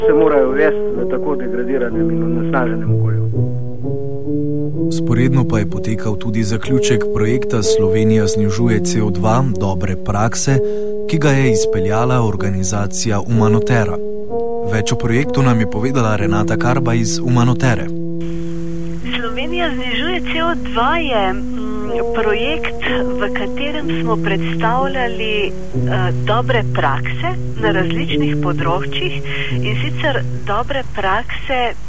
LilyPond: \new Staff \with { instrumentName = "tuba" } { \time 4/4 \tempo 4 = 63 a8 gis8 fis4 e4 a,8 b,8 | cis8 d8 e4 fis4 gis4 | a4 f4 fis4 gis4 | a4 fis4 gis4 ais4 |
b4 e2. | b2. ais4 | b4 e4 fis4 b,4~ | b,4 e8 d8 cis4 b,4 | }